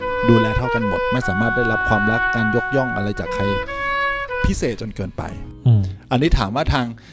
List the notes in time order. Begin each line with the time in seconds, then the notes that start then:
0.00 B4
0.63 A#4
0.80 B4
1.20 F#4
3.25 B4
3.67 C#5
4.28 B4